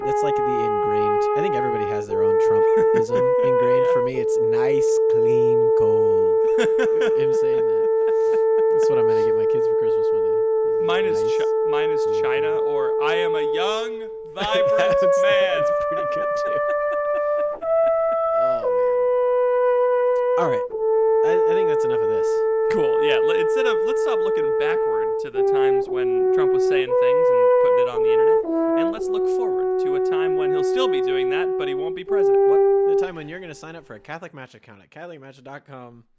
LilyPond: \new Staff \with { instrumentName = "horn" } { \time 4/4 \tempo 4 = 58 gis'2 a'4 b'4 | a'1~ | a'1~ | a'2 cis''4 d''4~ |
d''4 e''4 b'2 | a'1~ | a'8 g'8 fis'4 b'4 a'8 e'8 | fis'2. g'4 | }